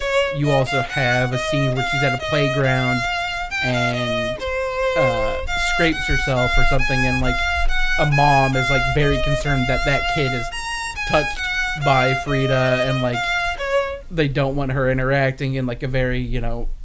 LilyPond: \new Staff \with { instrumentName = "violin" } { \time 4/4 \tempo 4 = 137 cis''4 dis''8 f''8 fis''4 dis''4 | f''4 dis''4 f''2 | g''8 f''8 dis''4 c''2~ | c''8 f''4 fis''4 f''4 gis''8~ |
gis''8 f''4 fis''4 gis''4 f''8~ | f''8 dis''4 f''2~ f''8 | ais''4 gis''4 fis''4 f''4 | dis''2 f''4 cis''4 | }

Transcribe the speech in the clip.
you also have a scene where she's at a playground and uh, scrapes herself or something, and like a mom is like very concerned that that kid is touched by Frida and like they don't want her interacting in like a very you know